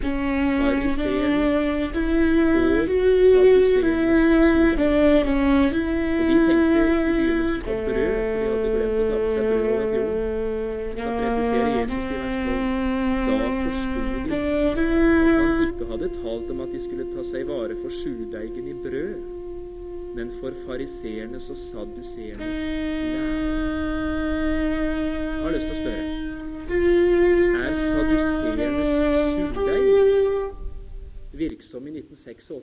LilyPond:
\new Staff \with { instrumentName = "viola" } { \time 4/4 \tempo 4 = 63 cis'4 d'4 e'4 fis'4 | e'4 d'8 cis'8 e'2 | a2.~ a8 ais8~ | ais8 c'2~ c'8 d'8 e'8~ |
e'8 f'2.~ f'8~ | f'2.~ f'8 dis'8~ | dis'1 | f'4 dis'4 d'4 g'4 | }